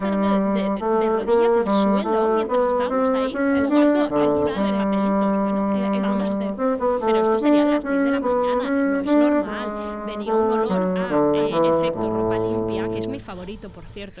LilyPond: \new Staff \with { instrumentName = "bassoon" } { \time 4/4 \tempo 4 = 146 g2 a4 ais4 | g4 a4 b4 c'4 | cis'4 d'4 d4 g4~ | g1 |
c'8 b8 a4 d'4 cis'4 | b4 cis'4 d'4 gis4~ | gis4 a4 fis4 d4 | e4 a,2. | }